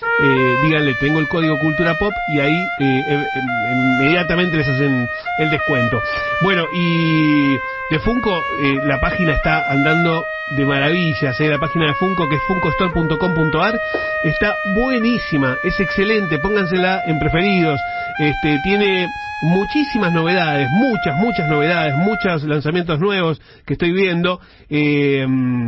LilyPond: \new Staff \with { instrumentName = "trumpet" } { \time 4/4 \tempo 4 = 86 ais'8 c''8 d''4 dis''4 f''4 | g''4 f''4 dis''4. f''8 | dis''8 d''4 c''2 cis''8~ | cis''8 dis''4 f''4 dis''4.~ |
dis''8 cis''4 c''4 ais'4 dis''8~ | dis''4. d''2~ d''8 | f''2 g''4 gis''4~ | gis''4 g''4 f''2 | }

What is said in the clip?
eh, díganle, tengo el código Cultura Pop y ahí eh, eh, em- inmediatamente les hacen el descuento. Bueno, y de Funko, eh, la página está andando de maravillas, ¿eh? la página de Funko que es funcostore.com.ar está buenísima, es excelente, póngansela en preferidos, este tiene muchísimas novedades, muchas, muchas novedades, muchos lanzamientos nuevos que estoy viendo eh,